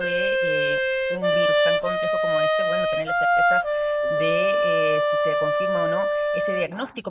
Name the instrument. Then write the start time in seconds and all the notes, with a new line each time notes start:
clarinet
0.00 C5
1.21 D5
1.82 D#5
3.05 F5
3.63 D5